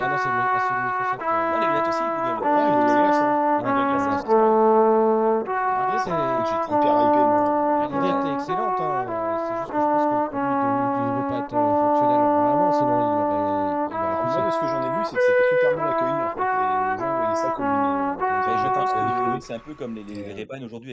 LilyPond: \new Staff \with { instrumentName = "trombone" } { \time 4/4 \tempo 4 = 99 fis'2 e'2 | d'2 cis'4 a4~ | a4 fis'4 e'4 d'4~ | d'4 cis'4 fis'4 e'4 |
d'4 cis'2 d'4~ | d'2. e'4~ | e'4 b'4 e'4 fis'4 | e'4 cis'4 fis'2 | }